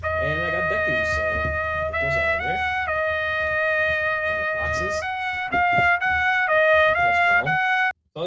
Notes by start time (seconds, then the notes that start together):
0.02 D#5
1.92 E5
2.39 F#5
2.87 D#5
5.01 F#5
5.51 F5
6.00 F#5
6.48 D#5
6.94 F5
7.45 F#5